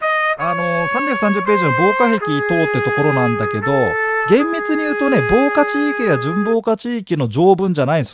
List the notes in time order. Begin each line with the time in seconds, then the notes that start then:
0.01 D#5
0.39 C#5
1.45 C5
2.21 G#4
3.62 A4
4.38 G#4